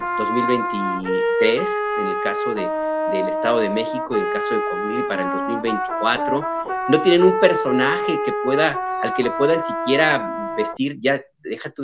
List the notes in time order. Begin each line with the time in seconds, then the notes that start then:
0.00 F4
1.04 A#4
1.56 G#4
2.56 D#4
4.12 G#4
5.13 C#4
5.66 F#4
5.89 E4
6.15 D4
6.39 E4
6.67 F#4
7.18 A4
7.67 G#4
8.73 F#4
9.23 E4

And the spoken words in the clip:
2023, en el caso de, del Estado de México y el caso de Coahuila para el 2024. No tienen un personaje que pueda, al que le puedan siquiera vestir, ya deja tú